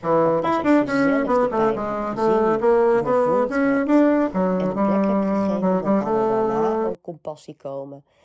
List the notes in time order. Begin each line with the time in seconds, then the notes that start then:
0.03 E3
0.42 E4
0.63 D4
0.86 C#4
1.26 B3
1.51 A3
1.75 G#3
2.15 A3
2.60 A#3
3.03 B3
3.49 C#4
3.86 D4
4.33 F#3
4.74 G3
5.60 F#3
5.84 G3
6.04 A3